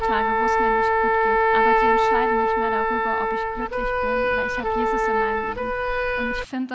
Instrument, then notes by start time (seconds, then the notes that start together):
oboe
0.00 A4
3.70 B4
4.63 A4
5.56 B4